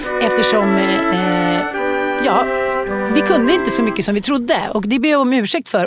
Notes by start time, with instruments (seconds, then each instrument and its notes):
0.00 bassoon B3, cello F#4, trumpet B4 D5
0.58 bassoon C#4, cello E4, trumpet A4 E5
1.16 cello D4, bassoon D4, trumpet F#5
1.72 bassoon B3, trumpet G4 G5
2.26 bassoon C4, cello C4, trumpet E5
2.86 bassoon G3, cello B3, trumpet D5
3.42 bassoon C3, cello E4, trumpet C5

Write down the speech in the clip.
eftersom eh, ja, vi kunde inte så mycket som vi trodde och det ber jag om ursäkt för.